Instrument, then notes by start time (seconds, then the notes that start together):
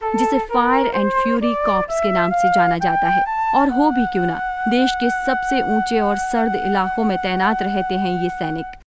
flute
0.01 A4
0.49 A#4
0.92 C5
1.41 D5
1.88 E5
2.30 F5
2.80 G5
3.25 A5
3.68 F#5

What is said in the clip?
जिसे फायर एंड फ्यूरी कॉप्स के नाम से जाना जाता है। और हो भी क्यों ना, देश के सबसे ऊँचे और सर्द इलाकों में तैनात रहते हैं ये सैनिक।